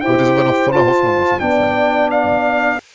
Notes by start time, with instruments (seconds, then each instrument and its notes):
0.00 tuba E4, trombone G4, horn C5, trumpet G5
0.72 trombone F4, tuba F4, trumpet A5
1.39 tuba B3, trombone D4, horn D5, trumpet G5
2.10 trumpet F5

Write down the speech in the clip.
Heute sind wir noch voller Hoffnung auf jeden Fall. Ja.